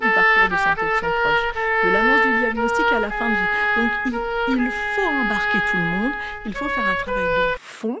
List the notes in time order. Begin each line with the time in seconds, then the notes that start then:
0.00 A4
0.50 G4
0.76 A4
1.02 A#4
1.55 A4
2.55 A#4
3.09 G#4
4.12 A#4
4.57 G#4
6.54 C#5
7.06 B4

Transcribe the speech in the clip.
du parcours de santé de son proche, de l'annonce du diagnostic à la fin de vie. Donc, il faut embarquer tout le monde, il faut faire un travail de fond,